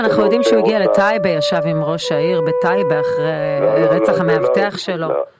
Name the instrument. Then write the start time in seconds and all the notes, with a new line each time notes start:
horn
0.00 C#5
0.69 D5
2.02 B4
3.35 C#5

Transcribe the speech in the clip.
אנחנו יודעים שהוא הגיע לטייבה, ישב עם ראש העיר בטייבה אחרי לא, לא, רצח לא, המאבטח לא, שלו.